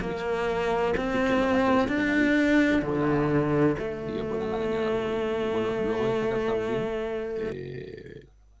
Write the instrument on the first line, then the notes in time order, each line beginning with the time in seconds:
cello
0.00 A#3
0.97 C4
1.88 D4
2.82 D3
3.78 A3